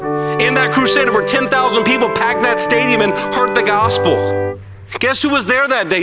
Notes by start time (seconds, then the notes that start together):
0.00 D3 F#4 A4 D5
0.78 G3 G4 B4
1.52 A4 C5
1.58 E4
2.26 F#3 D4 D5
2.65 D3
3.04 G3 G4 B4
3.79 G2 B3 D4 G4